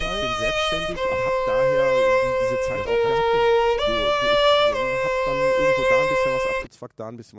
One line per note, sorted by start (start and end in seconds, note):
0.00 0.94 D#5
0.95 2.86 C5
2.86 3.78 A#4
3.78 4.73 D5
4.73 6.63 C5